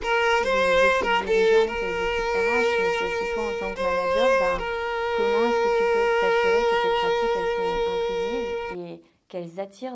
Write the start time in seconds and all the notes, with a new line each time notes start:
0.02 A#4
0.44 C5
1.02 A#4
1.26 A4
1.67 A#4
3.75 C5
4.58 A#4